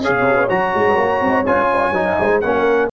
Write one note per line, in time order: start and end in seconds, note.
0.00 0.48 C#4
0.00 0.48 G#4
0.00 2.19 C#5
0.00 0.48 F5
0.48 0.74 F#3
0.48 1.45 F#4
0.48 1.45 A#5
0.74 0.97 G#3
0.97 1.20 A#3
1.20 1.45 C4
1.45 1.92 C#4
1.45 1.94 F4
1.45 2.40 G#5
1.92 2.16 F#3
1.92 2.42 D#4
2.19 2.43 G#3
2.19 2.43 C5
2.40 2.90 A#3
2.40 2.90 C#4
2.40 2.90 A#4
2.40 2.89 F#5